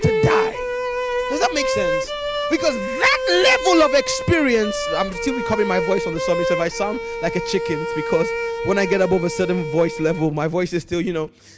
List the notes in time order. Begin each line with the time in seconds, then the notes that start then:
0.00 A4
0.53 B4
1.54 C5
2.07 D5
2.55 C5
4.60 D5
5.12 A#4
6.14 C5
6.70 A#4